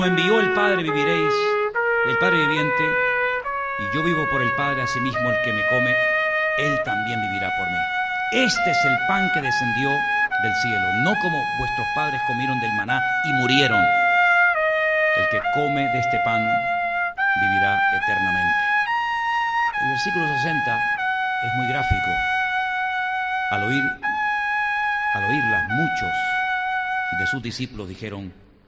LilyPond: \new Staff \with { instrumentName = "trumpet" } { \time 4/4 \tempo 4 = 70 fis'4 gis'4 ais'4 b'4 | cis''2 dis''2 | fis''2 f''8 fis''8 gis''4 | fis''4 gis''2 fis''4 |
f''4 dis''4 f''2 | g''4 gis''4 ais''4 gis''4~ | gis''8 fis''2.~ fis''8 | gis''2 fis''2 | }